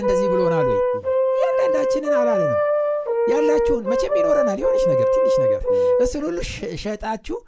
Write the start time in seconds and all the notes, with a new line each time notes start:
0.00 B4
1.03 C5
2.03 D5
3.06 A#4
3.84 C5
4.08 D5
4.60 C5
5.63 B4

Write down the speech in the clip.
እንደዚህ ብሎናል ወይ? እያንዳንዳችንን አላለንም። ያላችሁን መቼም ይኖረናል። የሆነች ነገር ትንሽ ነገር እሱን ሁሉ ሸጣችሁ